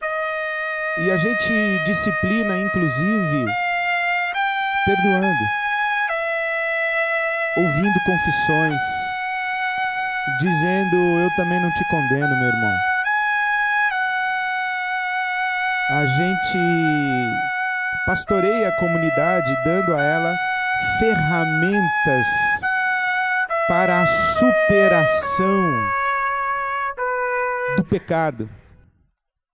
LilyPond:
\new Staff \with { instrumentName = "trumpet" } { \time 4/4 \tempo 4 = 69 dis''1 | f''4 g''4 gis''4 e''4~ | e''4 gis''4 fis''2 | gis''2 fis''4 gis''4 |
fis''1~ | fis''4 e''2 fis''4~ | fis''4 gis''4 fis''4 e''4 | dis''4 cis''2 b'4 | }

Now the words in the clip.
E a gente disciplina, inclusive, perdoando ouvindo confissões, dizendo: Eu também não te condeno, meu irmão. A gente pastoreia a comunidade dando a ela ferramentas para a superação do pecado.